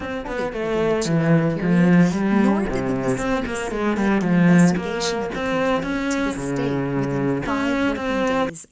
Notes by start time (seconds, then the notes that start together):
0.00 C4
0.26 B3
0.52 A3
1.05 E3
1.61 F3
2.11 G3
2.69 C3
3.17 C4
3.46 A#3
3.71 G#3
3.97 G3
4.21 F3
4.76 A#3
5.35 C4
5.82 C#4
6.36 C#3
7.46 C#4
7.96 C4